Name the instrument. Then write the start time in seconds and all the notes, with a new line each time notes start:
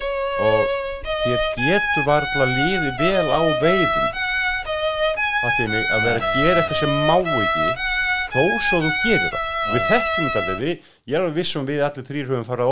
violin
0.00 C#5
1.04 D#5
1.57 G#5
2.07 F#5
2.97 E5
3.12 D#5
3.63 E5
4.12 F#5
4.65 D#5
5.16 G#5
5.66 F#5
6.20 E5
6.69 D#5
7.25 E5
7.76 F#5
8.31 G#5
8.80 F#5
9.31 E5